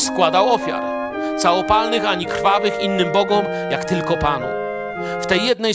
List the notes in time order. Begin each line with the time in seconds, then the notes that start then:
0.00 C4 D#4 C5 G#5
0.58 F4 D5
1.10 D#4 G4 D#5 G5
1.68 G#4
2.22 G#3 A#4 D5 F5
2.76 G3
3.29 F3 D#5 G5
3.84 D#3 G#5
4.38 G#3 C5 F5
4.94 F3 G#4 C5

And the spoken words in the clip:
składał ofiar, całopalnych ani krwawych innym bogom, jak tylko Panu. W tej jednej